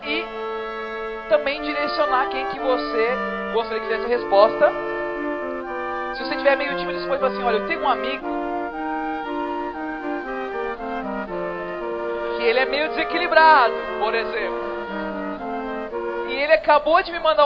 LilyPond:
<<
  \new Staff \with { instrumentName = "flute" } { \time 4/4 \tempo 4 = 117 e''2. f''4 | g''4 f''8 e''2~ e''8 | d''2. g''4~ | g''4 f''8 dis''8 d''4 dis''4 |
f''4 g''4 ais''4 g''4~ | g''4 f''8 dis''8 d''8 dis''8 d''4~ | d''8 dis''8 f''4 dis''2 | d''4 dis''4 f''8 dis''8 cis''4 | }
  \new Staff \with { instrumentName = "oboe" } { \time 4/4 cis''2. d''4~ | d''8 cis''8 d''2 cis''4 | a'2. d''4 | c''2 b'4 c''4 |
ais'1 | dis''8 d''8 c''8 ais'8 a'4 ais'4~ | ais'4 d''4 c''2 | ais'2 c''4 ais'4 | }
  \new Staff \with { instrumentName = "clarinet" } { \time 4/4 a'1 | g'4 a'4 ais'4 a'8 g'8 | f'1 | e'4 f'4 g'2 |
f'4 dis'4 f'4 dis'8 f'8 | g'4 c'4 f'2~ | f'8 g'8 gis'4 g'4 fis'4 | f'4 dis'8 d'8 c'4 f'4 | }
  \new Staff \with { instrumentName = "bassoon" } { \time 4/4 a2. d'8 f'8 | e'4 d'4 g4 a4 | d2 d'8 c'8 b4 | c'4 f4 g4 c'4 |
d'4 dis'4 d'4 dis'8 d'8 | c'8 ais8 a8 g8 f4 ais4~ | ais4. b8 c'8 ais8 a4 | ais8 gis8 g4 a4 ais4 | }
>>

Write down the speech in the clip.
e também direcionar quem que você gostaria que fizesse a resposta. Se você tiver meio tímido, você pode falar assim, olha, eu tenho um amigo que ele é meio desequilibrado, por exemplo. E ele acabou de me mandar